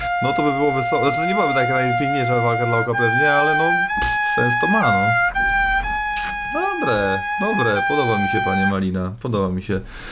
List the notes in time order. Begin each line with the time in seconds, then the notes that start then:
0.00 F5
2.92 G5
3.88 G#5
4.82 F5
5.34 G5
5.83 G#5
7.75 G5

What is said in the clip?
no to by było wesoło. Znaczy to nie byłaby taka najpiękniejsza walka dla oka pewnie, ale no pff, sens to ma, no. Dobre, dobre, podoba mi się panie Malina, podoba mi się.